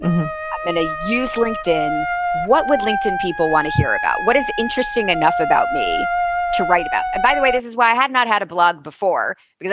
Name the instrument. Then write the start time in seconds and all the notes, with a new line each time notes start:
flute
0.01 D#5
1.64 F5
2.48 G5
3.28 G#5
5.12 F5
6.76 F#5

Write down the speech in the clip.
Mm-hmm. I'm going to use LinkedIn. What would LinkedIn people want to hear about? What is interesting enough about me to write about. And by the way, this is why I had not had a blog before because